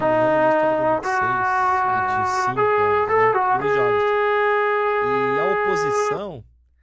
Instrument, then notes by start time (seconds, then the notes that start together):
trombone
0.00 D#4
1.03 F#4
2.56 G#4
3.08 A4
3.34 F#4
3.60 G#4